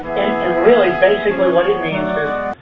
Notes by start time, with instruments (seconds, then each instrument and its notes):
0.00 bassoon E3, clarinet B3, oboe G#4, flute E5
1.27 bassoon F3, clarinet C#4, flute C#5
1.62 clarinet B3
1.89 bassoon F#3, clarinet A3, oboe F#4, flute D5
2.22 bassoon G#3, clarinet B3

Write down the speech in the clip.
And and really basically what it means is